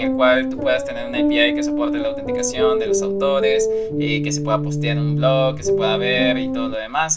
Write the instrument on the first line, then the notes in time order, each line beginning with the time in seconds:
tuba
0.00 C4
0.57 C#4
1.15 D4
1.97 C#4
2.25 B3
2.57 A3
2.84 G3
3.37 A3
3.89 D3
5.64 G3
6.16 C4